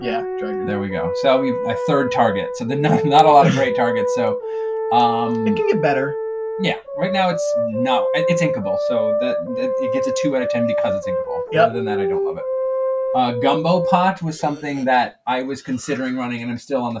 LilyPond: \new Staff \with { instrumentName = "horn" } { \time 4/4 \tempo 4 = 136 fis'2 b'2~ | b'2 a'2 | b'2 a'2~ | a'2.~ a'8 cis''8~ |
cis''8 d''4 c''2 d''8~ | d''4. c''2 d''8~ | d''4 c''8 b'8 a'8 g'4. | c''2 b'4 c''4 | }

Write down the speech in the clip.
Yeah, dragon. There we go. So we a third target. So the not, not a lot of great targets. So um It can get better. yeah, right now it's not it's inkable. So that, that it gets a two out of ten because it's inkable. Yep. Other than that, I don't love it. Uh, Gumbo Pot was something that I was considering running, and I'm still on the